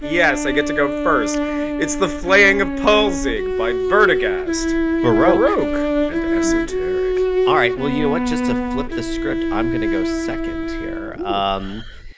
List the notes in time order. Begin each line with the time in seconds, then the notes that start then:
0.00 D4
2.24 C#4
3.35 F#4
4.45 E4
5.57 D4
6.12 E4
6.68 F#4
7.77 B3
8.90 E4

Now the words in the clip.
Yes, I get to go first. It's the Flaying of Poelzig by Werdegast. Baroque. Baroque and esoteric. All right. Well, you know what? Just to flip the script, I'm going to go second here. Um,